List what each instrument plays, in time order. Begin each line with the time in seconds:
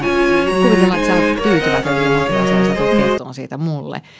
0.00 cello C#4, viola F4, violin C#5 G#5
0.46 cello F#3, viola F#4, violin A#5
0.71 viola F4
0.91 cello G#3, viola D#4, violin C5 G#5
1.36 cello A#3, viola A#4, violin C#5
1.43 violin F#5
1.59 cello C4, violin D#5
1.83 cello C#4, viola G#4, violin C#5 F5
2.30 cello F#3, viola A#4, violin D#5
2.74 cello G#3, viola G#4, violin C5
2.98 viola F#4